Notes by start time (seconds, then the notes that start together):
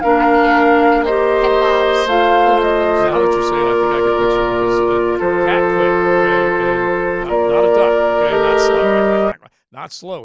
0.00 A#3 D4 A#4 F5
1.04 G4 C5 D#5
2.05 A3 F4 F5
2.61 D#5
3.10 A#3 A#4 D5
4.15 A#2
5.18 F3 A4 C5
7.28 A#3 A#4 D5
8.29 A3 G4 D#5
8.81 G3